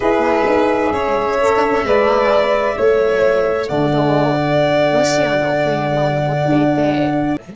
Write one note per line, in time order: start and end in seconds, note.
0.00 0.45 E4
0.00 1.38 G#4
0.00 0.92 B4
0.00 3.66 E5
0.45 0.91 D#4
0.91 1.83 C#4
0.91 1.85 C#5
1.40 1.85 A4
1.83 2.75 G#3
1.83 2.75 B4
1.83 2.77 D5
2.75 3.69 A3
2.75 7.37 A4
2.75 3.68 C#5
3.67 6.45 D3
3.67 7.37 D5
3.67 7.36 F#5
6.45 7.37 D4